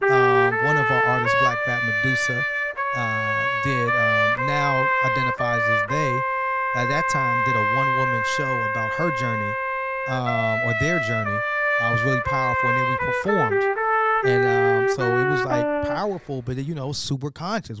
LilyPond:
\new Staff \with { instrumentName = "trumpet" } { \time 4/4 \tempo 4 = 120 g'4 a'4. cis''8 d''4~ | d''4. cis''2~ cis''16 d''16~ | d''8. c''2 d''4 c''16~ | c''1~ |
c''1~ | c''8 e''2 d''4.~ | d''8 c''4. b'8 a'8 g'8 a'8~ | a'8 g'4. fis'4 d'4 | }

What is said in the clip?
Um, one of our artists, Blak Rapp Madusa, uh, did um, now identifies as they. By that time, did a one woman show about her journey um, or their journey. Uh, was really powerful, and then we performed. And um, so it was like powerful, but you know, super conscious.